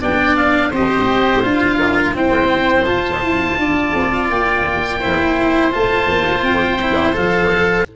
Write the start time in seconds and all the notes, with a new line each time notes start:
0.00 B3 D4 D5 G5
0.36 F5
0.70 C4 G4 C5 D#5
1.43 D4 F4 F5
1.78 A#4
2.14 C4 E4 C5 G5
2.84 F4 A5
3.21 E4
3.57 D4 D5
3.93 C4
4.29 A#3 G5
4.99 E4 C5
5.71 A3 F4 A5
6.08 A#3
6.42 C4 G5
6.81 E4
7.13 F3 A4 F5